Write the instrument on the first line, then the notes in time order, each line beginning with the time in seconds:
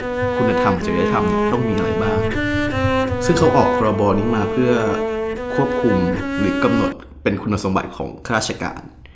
cello
0.00 B3
0.80 G#3
1.54 A3
2.34 D4
2.71 C4
3.08 B3
3.86 A3
5.36 B3
6.19 C#4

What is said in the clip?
คุณธรรมจริยธรรมเนี่ยต้องมีอะไรบ้างซึ่งเขาออกพรบนี้มาเพื่อควบคุมหรือกำหนดเป็นคุณสมบัติของข้าราชการ